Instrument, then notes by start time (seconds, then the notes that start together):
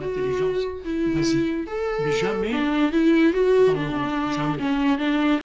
viola
0.00 F#4
0.84 E4
1.66 A4
2.52 D4
2.92 E4
3.33 F#4
3.74 D4
4.58 C#4
4.98 D4